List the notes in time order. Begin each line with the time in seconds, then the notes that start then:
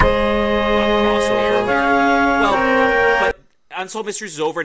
0.00 G#3 G#4 C5 D#5
1.64 C#4 C#5 F5
2.50 C4 A#4 G5
2.90 A#3